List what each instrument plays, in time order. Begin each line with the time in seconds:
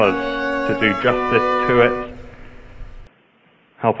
0.00 tuba A#3, saxophone C#4, violin C#5, oboe F#5
0.79 oboe E5
1.01 tuba B3, saxophone F#4, violin B4, oboe D5